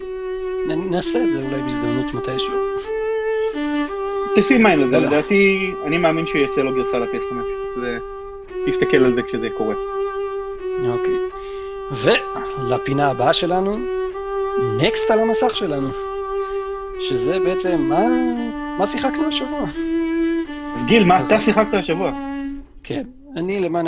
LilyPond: \new Staff \with { instrumentName = "viola" } { \time 4/4 \tempo 4 = 85 fis'4. e'8 d'4 g'4 | a'4 d'8 g'4 fis'8 g'4~ | g'1 | fis'4 g'2 fis'4 |
g'2.~ g'8 fis'8 | g'4 a'4 g'2 | fis'4 e'4 d'2 | e'4 d'2 cis'4 | }